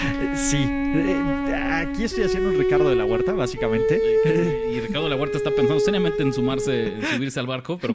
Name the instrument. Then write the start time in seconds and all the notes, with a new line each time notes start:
viola
0.00 C#4
2.11 F#4
3.56 A4
4.96 G#4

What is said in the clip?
Sí. Eh, aquí estoy haciendo un Ricardo de la Huerta, básicamente. Y Ricardo de la Huerta está pensando seriamente en sumarse, en subirse al barco, pero